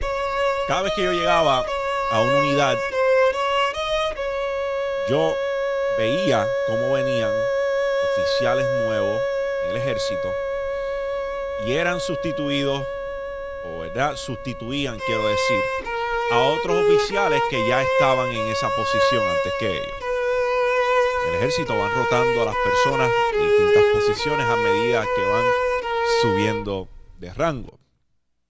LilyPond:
\new Staff \with { instrumentName = "violin" } { \time 4/4 \tempo 4 = 72 cis''4 dis''4 cis''4. c''8 | cis''8 dis''8 cis''2.~ | cis''1~ | cis''1~ |
cis''2 c''4 ais'4 | gis'8 ais'8 c''4 cis''2 | b'2 ais'4 b'8 ais'8 | gis'4 ais'4 b'4 ais'4 | }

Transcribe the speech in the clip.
Cada vez que yo llegaba a una unidad, yo veía cómo venían oficiales nuevos en el ejército y eran sustituidos, o ¿verdad? sustituían, quiero decir, a otros oficiales que ya estaban en esa posición antes que ellos. En el ejército van rotando a las personas de distintas posiciones a medida que van subiendo de rango.